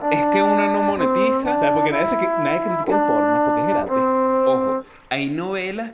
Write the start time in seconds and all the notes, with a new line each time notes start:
0.00 D4
0.96 C4
1.43 D4
1.90 E4
2.89 D4
3.87 C4